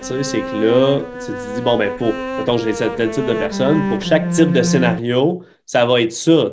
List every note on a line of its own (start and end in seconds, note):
0.00 1.00 C4
1.00 2.00 B3
2.00 2.48 C4
2.48 2.98 A#3
3.01 3.50 A3
3.50 4.00 G3
4.04 4.99 F3